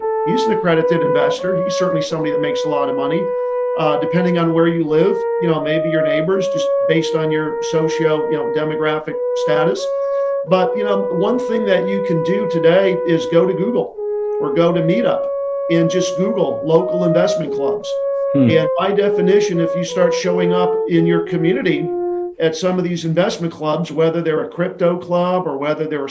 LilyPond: \new Staff \with { instrumentName = "horn" } { \time 4/4 \tempo 4 = 86 a'4 b'4 cis''4 b'4~ | b'2. ais'4 | dis''4 cis''4 ais'2~ | ais'4 b'4 cis''4 b'4~ |
b'1 | gis'4 cis''2. | dis''4 gis'8 cis''4 c''8 gis'4 | cis''8 b'8 a'4 gis'8 fis'8 f'4 | }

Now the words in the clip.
he's an accredited investor. He's certainly somebody that makes a lot of money. Uh, depending on where you live, you know, maybe your neighbors, just based on your socio, you know, demographic status. But you know, one thing that you can do today is go to Google or go to Meetup and just Google local investment clubs. Hmm. And by definition, if you start showing up in your community at some of these investment clubs, whether they're a crypto club or whether they're a